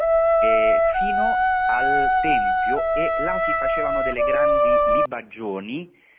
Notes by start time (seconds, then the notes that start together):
0.00 E5
0.92 F#5
2.76 E5
4.17 D5